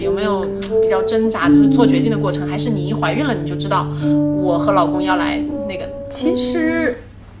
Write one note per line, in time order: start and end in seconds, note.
0.00 0.68 G3
0.68 1.41 A3
1.44 4.00 D3
4.00 5.47 D4
5.48 6.20 C#4
6.20 6.93 B3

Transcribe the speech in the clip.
有没有比较挣扎，就是做决定的过程？还是你一怀孕了你就知道我和老公要来那个？其实，